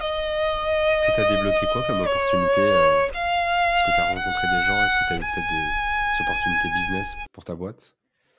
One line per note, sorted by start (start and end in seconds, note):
0.00 2.05 D#5
2.05 3.09 C#5
3.14 4.15 F5
4.15 5.19 F#5
5.21 7.26 G#5